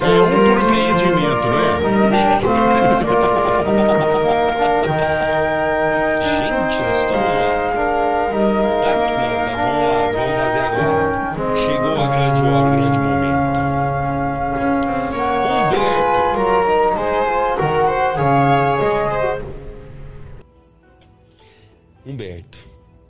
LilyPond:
<<
  \new Staff \with { instrumentName = "flute" } { \time 4/4 \tempo 4 = 99 c''2 d''4 dis''8 g''8 | f''4 d''4 dis''4 f''4 | g''2.~ g''8. f''16~ | f''4.~ f''16 dis''8 f''4.~ f''16~ |
f''8. g''2 dis''4 f''16~ | f''1~ | f''4 fis''4 gis''4 ais''4 | gis''4 fis''4 f''4 dis''4 | }
  \new Staff \with { instrumentName = "viola" } { \time 4/4 a'8 ais'8 c''4 ais'2 | c''4 ais'2.~ | ais'2~ ais'8. c''4~ c''16~ | c''8. ais'2.~ ais'16~ |
ais'2~ ais'8. gis'4~ gis'16~ | gis'1~ | gis'4 cis''4 b'4 ais'4 | c''4 ais'8 c''8 cis''4. c''8 | }
  \new Staff \with { instrumentName = "trombone" } { \time 4/4 f'2. dis'8 d'8 | c'4 f'4 dis'4. d'8 | dis'1~ | dis'8. d'4 dis'2 d'16~ |
d'8. dis'4 cis'4 c'4 cis'16~ | cis'1~ | cis'4. dis'8 f'4. dis'8~ | dis'8 f'8 fis'4 gis'4.~ gis'16 fis'16 | }
  \new Staff \with { instrumentName = "double bass" } { \time 4/4 f8 g8 a8 f8 ais8 a8 g4 | a4 ais8 gis8 g8 dis8 ais4 | dis4.~ dis16 dis'8 d'8 c'8 ais8 gis16~ | gis4.~ gis16 g8 gis8 ais4~ ais16~ |
ais8. dis'4 dis4 gis4 cis16~ | cis1 | cis'8 c'8 ais4 gis4 fis4 | gis4 dis4 cis4 gis4 | }
>>